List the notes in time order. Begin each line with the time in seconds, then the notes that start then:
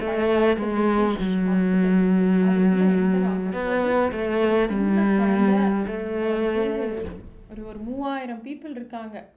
0.00 A3
0.56 G#3
1.20 F#3
3.52 B3
4.12 A3
4.68 G3
5.87 A3